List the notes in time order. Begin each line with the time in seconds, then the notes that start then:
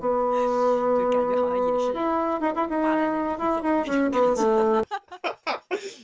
0.00 B3
1.93 E4
2.40 D#4
2.55 E4
2.69 D#4
3.38 E4
3.62 D#4
3.86 C#4
4.12 B3
4.35 A3